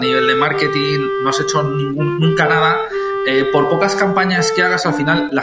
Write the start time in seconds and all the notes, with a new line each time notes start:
0.01 A4
0.49 G4
1.96 F4
2.20 G4
2.40 A4
2.90 G4
4.33 A4
4.83 D4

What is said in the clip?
nivel de marketing, no has hecho ningún, nunca nada, eh, por pocas campañas que hagas, al final la